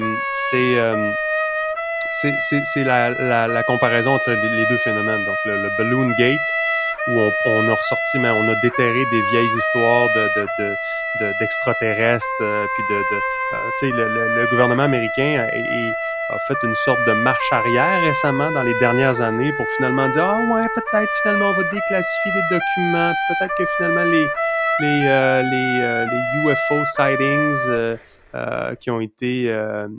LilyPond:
\new Staff \with { instrumentName = "trumpet" } { \time 4/4 \tempo 4 = 69 cis''4 dis''4 e''2 | dis''2. e''4 | dis''4 e''4 cis''4 dis''4 | e''2 c''2 |
d''4 e''2 d''4 | c''4 b'4 a'2 | d''4 e''4 g''4 d''4 | e''8 fis''16 g''16 fis''4 e''4 d''4 | }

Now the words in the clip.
c'est c'est la, comparaison entre les deux phénomènes. Donc, le, Balloon Gate, où on, a ressorti, mais on a déterré des vieilles histoires de d'extraterrestres, de, de, euh, puis euh, le, gouvernement américain a, fait une sorte de marche arrière récemment dans les dernières années pour finalement dire ah ouais peut-être finalement on va déclassifier des documents, puis peut-être que finalement les les euh, les, les UFO sightings qui ont été